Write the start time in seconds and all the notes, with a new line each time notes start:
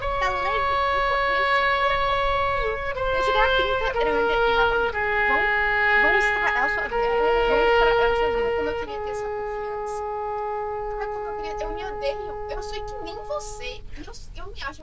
0.00 C#5
2.95 C5
3.94 A#4
4.92 G#4
6.90 A#4
8.86 G#4